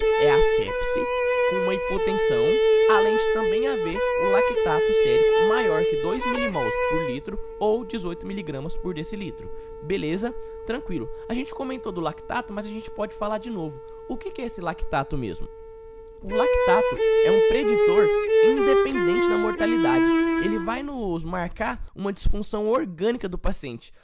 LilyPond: \new Staff \with { instrumentName = "violin" } { \time 4/4 \tempo 4 = 92 a'4 b'2 a'4~ | a'2 b'4 a'4~ | a'4. b'16 cis''16 b'4 a'4~ | a'1~ |
a'1~ | a'1~ | a'4 b'4 a'4 gis'4 | a'8 g'8 f'4 e'2 | }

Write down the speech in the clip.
é a sepse com uma hipotensão, além de também haver o lactato sérico maior que 2 milimols por litro ou 18 miligramas por decilitro. Beleza? Tranquilo. A gente comentou do lactato, mas a gente pode falar de novo. O que é esse lactato mesmo? O lactato é um preditor independente da mortalidade. Ele vai nos marcar uma disfunção orgânica do paciente.